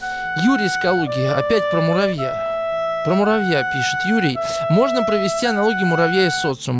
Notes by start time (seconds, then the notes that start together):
0.00 F#5
1.06 D5
2.17 E5
3.22 F#5
4.34 E5
5.42 F#5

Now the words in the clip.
Юрий из Калуги, опять про муравья. Про муравья пишет Юрий. Можно провести аналогию муравья и социума.